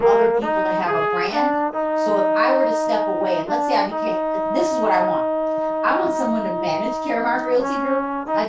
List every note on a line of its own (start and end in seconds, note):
0.00 0.42 A#3
0.42 0.85 D#4
0.87 1.30 G#4
1.31 1.73 D4
1.73 3.47 D#4
3.47 3.90 D4
3.90 7.59 D#4
7.62 8.26 C#4
8.26 8.45 D#4